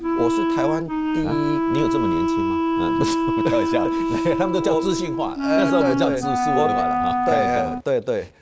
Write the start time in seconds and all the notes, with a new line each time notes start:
0.00 E4
0.85 D#4
1.26 E4
5.35 C#4
6.18 B3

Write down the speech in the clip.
我是台湾第一，你有这么年轻吗？嗯， 不是，我开玩笑，他们都叫资讯化，那时候不叫资数位化了哈。对对对，